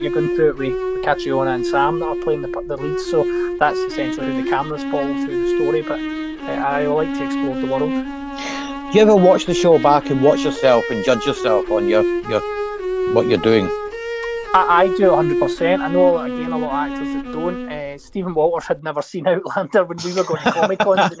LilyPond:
\new Staff \with { instrumentName = "viola" } { \time 4/4 \tempo 4 = 108 f'4 fis'4 f'2~ | f'4 fis'8 f'4 fis'8 dis'8 c'8 | f'16 dis'16 cis'4 f'4 dis'4 cis'8 | c'8 cis'4 c'4 cis'4.~ |
cis'8 dis'8 f'8 dis'8 cis'4 ais'4 | gis'8 fis'8 f'4 gis'4 fis'4 | gis'4 ais'4 gis'8 fis'8 f'4 | cis'4 b4 cis'4 b4 | }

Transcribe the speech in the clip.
you're going through it with, with Caitriona and Sam that are playing the the leads. So that's essentially who the cameras follow through the story. But uh, I like to explore the world. Do you ever watch the show back and watch yourself and judge yourself on your your what you're doing? I, I do 100%. I know, again, a lot of actors that don't. Uh, Stephen Walters had never seen Outlander when we were going to Comic Cons and